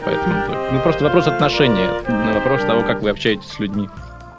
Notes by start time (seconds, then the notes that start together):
0.00 D#4 G4 A#4 G5
0.27 D4
0.49 C4 C5 D#5
0.77 A#3
1.00 A3 F4 F5
1.51 A#3 A#4 D5
2.03 C4 D#4 G4 C5
2.52 G3 D4 A#4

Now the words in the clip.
Поэтому, ну, просто вопрос отношения, вопрос того, как вы общаетесь с людьми.